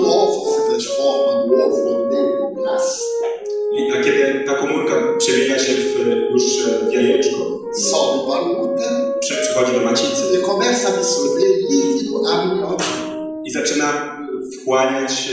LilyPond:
\new Staff \with { instrumentName = "horn" } { \time 4/4 \tempo 4 = 142 gis'4 a'4 cis''4. c''8 | cis''2 c''4 ais'4 | gis'2. ais'4~ | ais'4 gis'2.~ |
gis'2 ais'8 cis''4 c''8 | cis''2 dis''4 cis''4~ | cis''4 b'2~ b'8 ais'8~ | ais'8 gis'4 g'8 dis'2 | }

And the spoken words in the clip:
o óvulo se transforma no ovo I a kiedy ta komórka przemienia się w już w jajeczko, sobe para o útero prze, przychodzi do macicy e começa a absorver líquido amniótico. i zaczyna wchłaniać